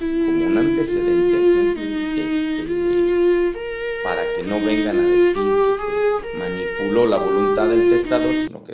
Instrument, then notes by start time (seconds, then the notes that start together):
viola
0.00 E4
0.88 F4
1.75 D#4
2.67 F4
3.54 A#4
4.45 D#4
4.91 F4
5.34 G4
5.78 G#4
6.22 A#4
7.16 G4
7.59 F4
8.04 D#4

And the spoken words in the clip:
como un antecedente este, para que no vengan a decir que se manipuló la voluntad del testador, sino que